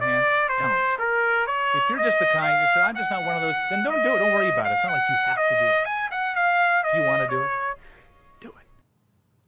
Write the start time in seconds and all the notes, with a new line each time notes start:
0.00 D5
0.48 C5
0.98 A#4
1.46 C#5
1.96 D#5
2.41 F5
2.95 F#5
3.89 D#5
4.64 F5
4.88 F#5
5.36 D#5
5.85 G#5
6.11 F#5
6.35 F5
6.83 D#5
7.28 C#5